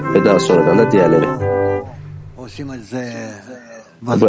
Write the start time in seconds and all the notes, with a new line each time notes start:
0.00 E3 C4 G4 C5
0.48 D3 D4 B4
0.71 C3
0.94 D3 F#4 A4
1.19 C4
1.37 G2 B3 D4 G4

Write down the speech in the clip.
ve daha sonradan da diğerleri. Bu